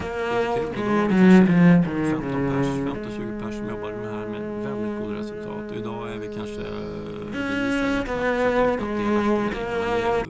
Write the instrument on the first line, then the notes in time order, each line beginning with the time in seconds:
cello
0.00 A#3
0.75 G#3
1.10 F#3
1.47 F3
1.85 D#3
2.20 C#3
2.94 G#3
7.33 C#4
8.06 B3
8.78 G#3
9.52 A#3